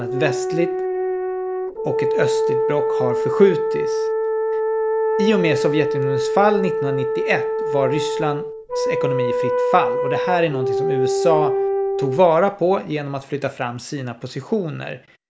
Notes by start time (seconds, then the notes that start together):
0.00 F#4
1.75 A4
8.69 B4
10.49 G4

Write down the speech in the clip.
ett västligt och ett östligt block har förskjutits. I och med Sovjetunionens fall 1991 var Rysslands ekonomi i fritt fall och det här är någonting som USA tog vara på genom att flytta fram sina positioner